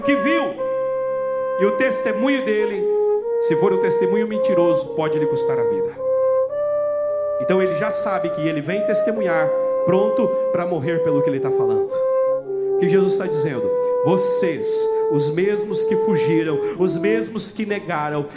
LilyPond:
\new Staff \with { instrumentName = "horn" } { \time 4/4 \tempo 4 = 111 cis''4 c''2.~ | c''8. ais'16 gis'4 ais'2 | c''4 ais'2 c''4 | d''1 |
dis''4 c''2. | b'4 g'4 c''4 g'4~ | g'8 a'8 b'2 a'4~ | a'8 gis'8 a'4. gis'8 e'4 | }